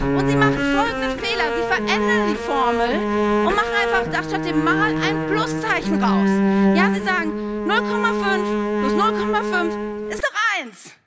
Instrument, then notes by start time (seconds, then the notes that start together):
cello
0.00 C#3
0.56 C#4
0.88 C4
1.19 A#3
1.76 G#3
2.35 A#3
2.91 G#3
3.52 A#3
4.05 D#3
5.84 G3
6.98 G#3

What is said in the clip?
Und sie machen folgenden Fehler. Sie verändern die Formel und machen einfach statt dem Mal ein Pluszeichen raus. Ja, sie sagen 0,5 plus 0,5 ist doch eins.